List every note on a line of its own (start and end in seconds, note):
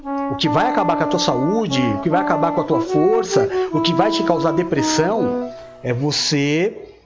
0.00 0.40 C#4
0.40 1.63 D4
1.65 2.06 C#4
2.06 2.67 D4
2.67 2.85 E4
2.85 3.25 F#4
3.27 3.48 G4
3.48 3.68 F#4
3.68 4.70 E4
4.71 5.11 D#4
5.11 5.52 B3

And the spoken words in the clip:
o que vai acabar com a tua saúde, o que vai acabar com a tua força, o que vai te causar depressão, é você